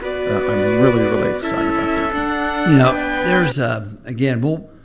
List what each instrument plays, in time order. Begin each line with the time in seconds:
0.00 cello B3, viola F#4, trumpet B4, violin D5
1.40 cello C#4, viola E4, trumpet A4, violin E5
2.12 viola D4, cello D4, violin F#5
2.82 cello B3, trumpet B4, violin G5